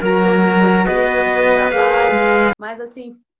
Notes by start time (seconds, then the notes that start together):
0.00 F#3 F#4 A#4 A#5
0.84 B3 B4 D#5
1.69 A#3 G#4 F5
2.11 G#3